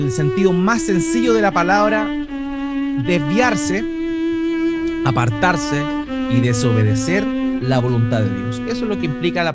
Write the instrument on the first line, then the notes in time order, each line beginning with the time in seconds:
viola
0.00 F#4
0.74 E4
1.51 D4
2.28 C#4
3.04 D4
3.78 E4
5.30 D4
6.07 C4
6.48 B3
6.85 C4
7.62 B3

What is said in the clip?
el sentido más sencillo de la palabra, desviarse, apartarse y desobedecer la voluntad de Dios. Eso es lo que implica la